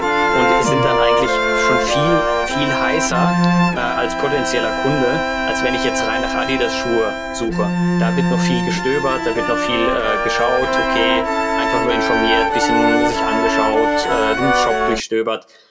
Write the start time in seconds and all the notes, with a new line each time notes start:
0.00 D4 F4 A4 F5
0.31 C4
0.62 A#3 A#4 D5
1.23 A3 C5 F5
1.87 A#3 D5 G5
2.47 C4 E4 C5
3.10 F3 F4 A5
3.75 C4 E4 G5
7.49 F3 F4 A5
8.76 F4
9.06 E4
9.35 D4 D5
9.68 C4
10.00 A#3 G5
10.61 C4 E4 C5
10.95 A#4
11.24 C#4 A4 A5
11.88 G5
12.49 D4 F#5
13.12 C#4 E4 A5
13.72 D4 F#5
14.07 C#4 E4
14.37 B3 F#4 D5
14.67 A3 C#5